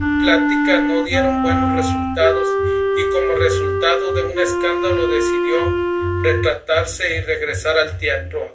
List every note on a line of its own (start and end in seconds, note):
0.00 1.08 D4
1.11 2.20 C4
2.20 4.33 G4
4.33 6.52 F4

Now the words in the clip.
pláticas no dieron buenos resultados y como resultado de un escándalo decidió retratarse y regresar al teatro.